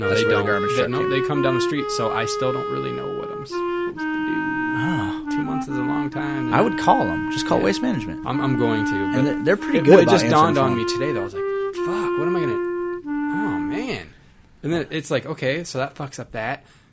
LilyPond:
\new Staff \with { instrumentName = "clarinet" } { \time 4/4 \tempo 4 = 138 ais'4 gis'4 fis'4 f'4 | gis'1 | f'4 dis'2. | d'8 c'8 d'4 dis'2~ |
dis'2. d'4~ | d'2 dis'2 | f'2 g'4 f'4~ | f'2 d'2 | }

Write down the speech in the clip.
No, That's they where don't. the garbage they, no, came. they come down the street, so I still don't really know what I'm supposed to do. Two months is a long time. to I would call them. Just call Yeah. waste management. I'm, I'm going to. But they're- they're pretty it, good It just dawned on me today, though. I was like, "Fuck, what am I gonna?" Oh man! And then it's like, okay, so that fucks up that.